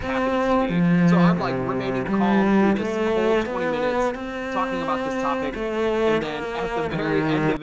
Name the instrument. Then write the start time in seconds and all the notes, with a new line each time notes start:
cello
0.02 C4
0.69 F3
1.36 C3
2.08 G3
2.77 A3
3.45 B3
4.14 C4
5.54 A3
6.22 A#3
6.92 D#3